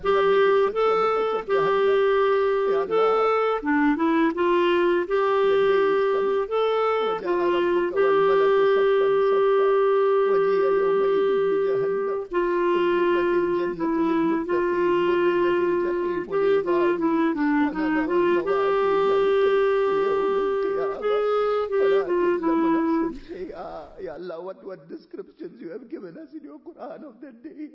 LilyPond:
\new Staff \with { instrumentName = "clarinet" } { \time 4/4 \tempo 4 = 83 g'4 a'4 g'2 | a'4 d'8 e'8 f'4 g'4~ | g'4 a'4 f'4 g'4~ | g'1~ |
g'4 f'2 e'4 | f'2~ f'8 g'8 f'8 e'8 | d'8 dis'8 f'8 g'2~ g'8~ | g'4 gis'4 g'8 f'8 e'4 | }